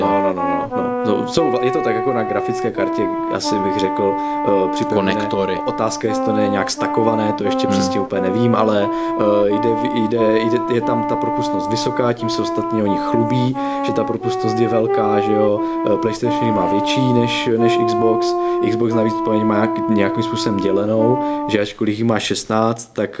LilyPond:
\new Staff \with { instrumentName = "saxophone" } { \time 4/4 \tempo 4 = 89 d'8 cis'8 b4 fis'2 | e'4 d'2.~ | d'4 c'4 d'4 c'4 | b4 e'4 d'4 e'4 |
d'2 e'4 d'4 | cis'4 fis'4 g'4 e'4 | d'2 f'2 | e'2. d'4 | }